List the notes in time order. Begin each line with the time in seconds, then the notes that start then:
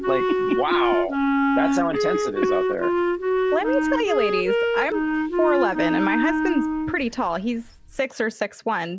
0.00 F#4
0.66 F4
1.07 C#4
1.90 G#4
2.32 F#4
2.78 F4
3.18 F#4
3.60 D#4
4.03 G#4
4.44 A#4
4.88 D#4
5.28 F4
5.70 D#4